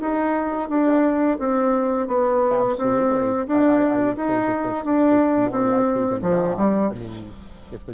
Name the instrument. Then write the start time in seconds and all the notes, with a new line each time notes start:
bassoon
0.00 D#4
0.69 D4
1.39 C4
2.07 B3
2.77 C4
3.47 D4
4.16 D#4
4.84 D4
5.51 C4
6.21 F3
6.56 G3